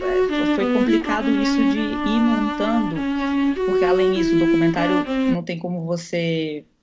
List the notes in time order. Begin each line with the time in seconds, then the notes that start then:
0.00 F#4
0.29 D4
0.58 B3
0.87 E4
1.05 D4
1.19 C#4
1.75 D4
2.95 C#4
3.56 F#4
4.14 E4
4.76 D4
5.05 C4